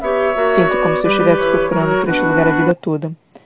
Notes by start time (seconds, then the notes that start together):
0.00 B3 G4 C#5 E5
0.34 A#3 F#4
0.68 B3 D5
1.02 G3 G4 B4
1.37 E3 C#5
1.70 F#3 F#4 A#4
2.05 B2 D4 F#4 B4